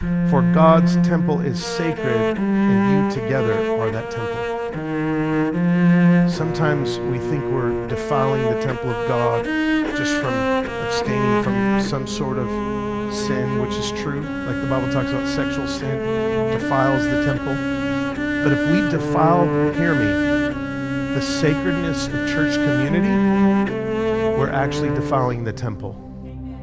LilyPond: \new Staff \with { instrumentName = "cello" } { \time 4/4 \tempo 4 = 76 f2 ais8 a8 g4 | a4 ais4 dis4 f4 | ais,2 a4 ais4 | dis'8 d'8 c'8 ais8 gis8 g8 gis4~ |
gis2 cis'2 | a4 d'4 cis'4 d'4 | d4 d'4 cis'2 | d'4 g4 a4 d4 | }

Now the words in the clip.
For God's temple is sacred, and you together are that temple. Sometimes we think we're defiling the temple of God just from abstaining from some sort of sin, which is true, like the Bible talks about sexual sin defiles the temple. But if we defile, hear me, the sacredness of church community, we're actually defiling the temple.